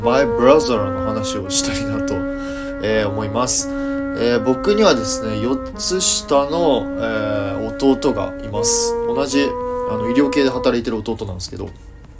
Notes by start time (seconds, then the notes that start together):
0.00 A#3
0.72 C4
1.42 C#4
2.88 C#3
3.56 C#4
4.30 C4
5.72 G#3
6.42 C#4
8.53 A#3
9.29 B3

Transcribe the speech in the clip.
My brother の話をしたいなと、え思います。えー、僕にはですね4つ下の、えー、弟がいます。同じあの医療系で働いてる弟なんですけど。